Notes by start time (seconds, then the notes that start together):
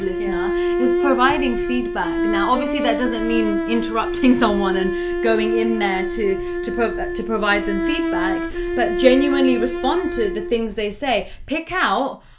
0.00 F4
2.02 E4
2.53 D4
3.02 E4
4.01 F4
7.50 E4
8.52 F4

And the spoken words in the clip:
listener, listener is providing feedback. Now, obviously, that doesn't mean interrupting someone and going in there to to pro- to provide them feedback, but genuinely respond to the things they say. Pick out